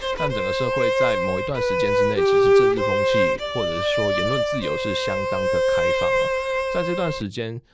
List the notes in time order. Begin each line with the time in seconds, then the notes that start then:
0.00 C5
0.17 B4
0.29 C5
1.54 B4
2.15 G4
2.76 C5
3.38 D5
4.61 C5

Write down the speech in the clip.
但整个社会在某一段时间之内，其实政治风气或者是说言论自由是相当的开放啊。在这段时间，